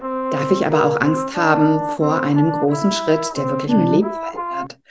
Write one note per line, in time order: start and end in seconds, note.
0.00 0.67 C4
0.68 1.01 A#3
1.03 1.33 C4
1.33 1.99 D4
1.99 2.32 C4
2.34 2.68 D4
2.68 3.34 E4
3.34 3.67 C4
3.67 4.01 D4
4.01 4.34 E4
4.36 4.67 F4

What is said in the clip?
darf ich aber auch Angst haben vor einem großen Schritt, der wirklich mhm. mein Leben verändert.